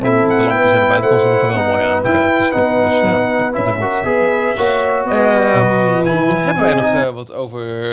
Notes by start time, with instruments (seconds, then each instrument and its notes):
0.00 tuba C4, trombone E4, horn A4, trumpet E5
0.29 trumpet F#5
0.50 tuba B3, horn B4, trumpet G5
1.00 tuba A3, horn C5, trumpet F#5
1.53 tuba B3, trombone D#4, horn B4
2.04 trombone E4, tuba E4, trumpet G5
2.51 tuba B3, trombone D#4, trumpet F#5
3.52 tuba C#4, trombone E4, trumpet E5
3.81 trombone F#4, horn A#4
4.04 tuba B3, trombone G#4, horn B4
4.56 tuba A#3, trombone F#4, horn C#5
5.04 tuba B3, horn B4, trumpet D#5
5.53 tuba B2
6.04 tuba E3, trombone E4, trumpet G#5
6.56 tuba C4, trombone G#4, horn D#5
6.82 trombone D#4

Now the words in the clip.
En de lampjes aan de buitenkant stonden gewoon wel mooi aan eh, te schitteren. Dus Ja. nee, dat heb ik niet te zeggen. Ja. Ehm, hebben wij nog wat over